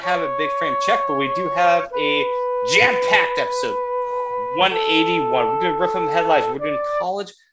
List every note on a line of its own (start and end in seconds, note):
0.00 1.87 C#5
1.90 4.68 B4
4.68 6.56 A4
6.58 7.04 D5